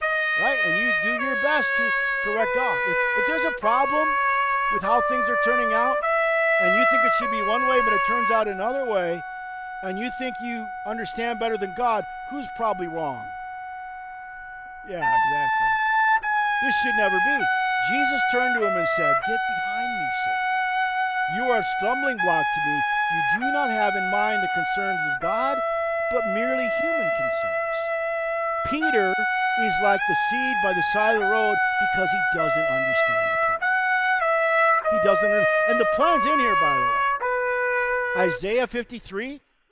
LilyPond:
\new Staff \with { instrumentName = "trumpet" } { \time 4/4 \tempo 4 = 50 dis''4 cis''4 b'4 cis''4 | d''4 e''4 cis''4 fis''4~ | fis''1~ | fis''8 a''4 gis''4 fis''4 e''8 |
fis''2~ fis''8 gis''4 fis''8~ | fis''4 e''2. | fis''4 gis''4 fis''4 e''4 | fis''8 e''8 dis''4 cis''4 b'4 | }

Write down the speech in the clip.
Right? And you do your best to correct God. If, if there's a problem with how things are turning out, and you think it should be one way, but it turns out another way, and you think you understand better than God, who's probably wrong? Yeah, exactly. This should never be. Jesus turned to him and said, Get behind me, Satan. You are a stumbling block to me. You do not have in mind the concerns of God, but merely human concerns. Peter is like the seed by the side of the road because he doesn't understand the plan. He doesn't, and the plan's in here, by the way. Isaiah 53